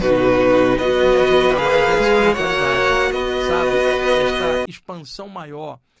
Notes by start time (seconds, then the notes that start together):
0.00 B2 D#4 F#4 B4
0.76 B3 F#4 B4 D#5
1.56 A#3 G#4 F5
1.97 G#3
2.32 A#3 F#4 C#5 F#5
3.11 B3 B4 D#5